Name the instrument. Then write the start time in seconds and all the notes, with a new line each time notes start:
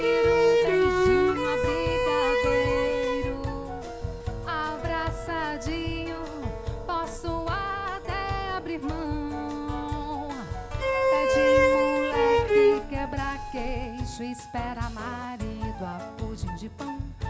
violin
0.00 A#4
0.67 F#4
1.36 B4
3.36 A#4
10.80 C5
12.12 A#4
12.48 G#4